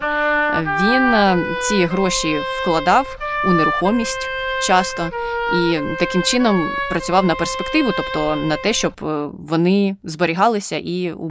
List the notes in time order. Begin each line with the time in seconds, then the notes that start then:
0.00 D4
0.64 G4
1.26 B4
1.89 C5
3.20 D5
3.84 C5
5.11 A#4
5.75 C5
6.38 C#5
6.98 C5